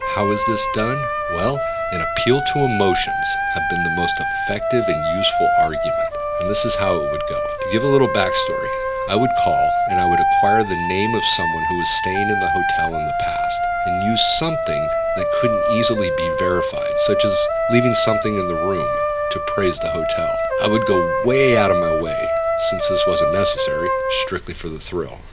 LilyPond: \new Staff \with { instrumentName = "flute" } { \time 4/4 \tempo 4 = 79 c''4 d''4 e''4 fis''4 | g''2 e''4 f''8 e''8 | d''2 c''2 | f''4 g''4 a''2 |
g''4 f''2 e''4 | d''4 c''4 d''4 e''4 | d''2 e''4 c''4 | d''4 e''4 d''4 c''4 | }